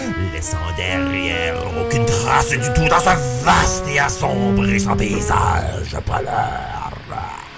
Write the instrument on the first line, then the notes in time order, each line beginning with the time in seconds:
double bass
0.00 E4
0.43 D#4
0.87 C#4
1.30 B3
1.70 A#3
2.58 B3
3.45 F#3
4.28 G3
5.16 G#3